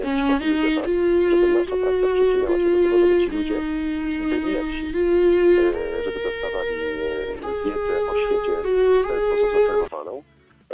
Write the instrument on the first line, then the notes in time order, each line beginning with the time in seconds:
viola
0.03 C#4
0.40 D#4
0.84 F4
1.67 F#4
2.46 F4
3.31 D#4
4.93 F4
5.74 A#4
7.42 G#4
8.64 F#4
9.03 G#4